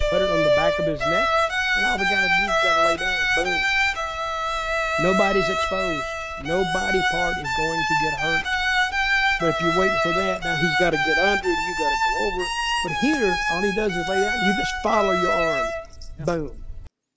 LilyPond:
\new Staff \with { instrumentName = "violin" } { \time 4/4 \tempo 4 = 121 d''2 e''4 fis''4 | g''4 e''4 fis''4 g''4 | e''1~ | e''4 fis''2 a''4~ |
a''8 g''8 fis''4 g''4 e''4~ | e''4 fis''4 g''4 a''4~ | a''4 ais''4 gis''2 | fis''2 e''2 | }